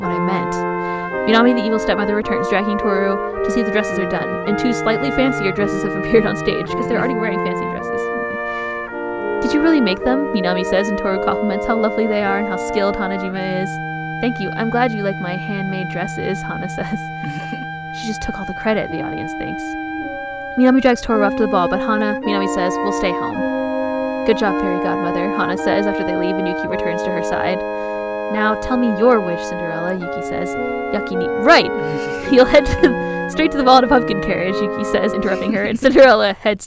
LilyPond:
<<
  \new Staff \with { instrumentName = "trumpet" } { \time 4/4 \tempo 4 = 54 c''2 d''4 dis''4 | f''4 dis''4 c''4 d''4 | ais'4 dis''4 f''2 | g''1~ |
g''2. gis''4 | ais''4 gis''2 g''4 | gis''2. f''4 | fis''4 gis''4 dis''2 | }
  \new Staff \with { instrumentName = "horn" } { \time 4/4 a'4 g'8 a'8 ais'2~ | ais'2 a'4 ais'4 | f'4 ais'4 c''4 ais'4~ | ais'1~ |
ais'2. c''4 | ais'4 c''4 ais'2 | c''2. gis'4 | ais'4 b'4 ais'4 gis'8 fis'8 | }
  \new Staff \with { instrumentName = "trombone" } { \time 4/4 f'4 dis'4 f'4 g'4 | gis'4 g'4 f'2 | d'4 dis'2 d'4 | dis'1~ |
dis'1 | f'4 dis'4 f'4 dis'4~ | dis'2. cis'4~ | cis'2. c'4 | }
  \new Staff \with { instrumentName = "tuba" } { \time 4/4 f4 c'4 ais8 gis8 g8 f8 | dis8 d8 dis4 f4 ais4~ | ais16 gis8. g4 gis4 ais4 | dis1~ |
dis4 dis'4 cis'4 c'4 | d'4 c'4 d'4 dis'4 | gis2. cis'8 b8 | ais8 gis8 fis8 f8 fis8 dis8 gis4 | }
>>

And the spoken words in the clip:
what I meant. Minami, the evil stepmother, returns, dragging Toru to see if the dresses are done, and two slightly fancier dresses have appeared on stage because they're already wearing fancy dresses. Anyway. Did you really make them? Minami says, and Toru compliments how lovely they are and how skilled Hanajima is. Thank you. I'm glad you like my handmade dresses, Hana says. she just took all the credit, the audience thinks. Minami drags Toru off to the ball, but Hana, Minami says, we'll stay home. Good job, fairy godmother, Hana says after they leave and Yuki returns to her side. Now tell me your wish, Cinderella, Yuki says. Yakini, right! You'll head to, straight to the ball in a pumpkin carriage, Yuki says, interrupting her, and Cinderella heads